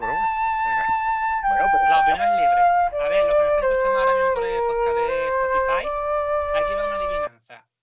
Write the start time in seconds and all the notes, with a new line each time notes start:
0.00 A5
1.43 G5
2.17 F5
2.91 D5
3.62 C5
4.35 A#4
5.08 C5
5.82 D5